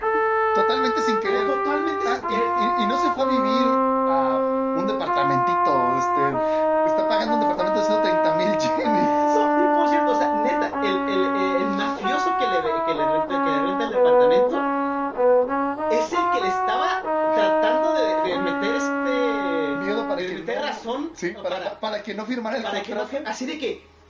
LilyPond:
\new Staff \with { instrumentName = "trombone" } { \time 4/4 \tempo 4 = 95 a'2 g'4. f'8~ | f'4 c'2. | f'2 dis'4. d'8 | dis'2 d'2~ |
d'4 cis'2 fis'4 | e'8 dis'8 cis'4 b4 cis'4 | b8 cis'8 dis'8 f'8 fis'4 dis'4~ | dis'4 cis'2. | }